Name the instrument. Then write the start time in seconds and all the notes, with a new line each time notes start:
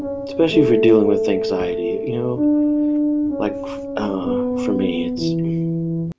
tuba
0.00 C#4
0.51 A3
2.36 D4
3.29 C#4
4.24 B3
5.17 E3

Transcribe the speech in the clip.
especially if you're dealing with anxiety. You know, like uh, for me, it's